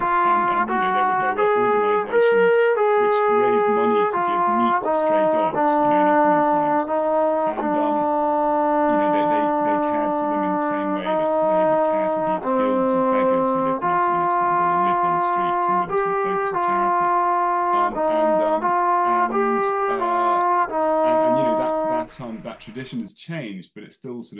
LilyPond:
\new Staff \with { instrumentName = "trombone" } { \time 4/4 \tempo 4 = 87 f'4 fis'4 gis'4 ais'4 | gis'2 f'4 dis'4 | d'2 dis'4 d'4~ | d'1 |
dis'2 c'2 | f'2. g'4 | f'2 dis'4 f'4 | g'4 f'4 dis'2 | }